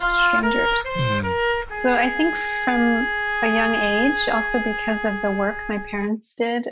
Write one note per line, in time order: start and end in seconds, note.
0.00 0.42 F4
0.42 0.84 A#4
0.84 1.22 C5
1.22 1.64 A#4
1.69 6.08 G#4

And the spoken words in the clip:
strangers. Mm-hmm. So I think from a young age, also because of the work my parents did